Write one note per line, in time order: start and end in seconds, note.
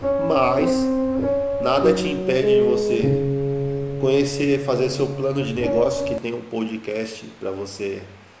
0.01 0.60 C#4
0.60 1.21 C4
1.21 1.81 C#4
1.81 2.40 F#3
2.40 3.01 G#3
3.02 5.60 C#3
5.61 6.18 C#4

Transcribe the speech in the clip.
Mas nada te impede de você conhecer, fazer seu plano de negócio, que tem um podcast para você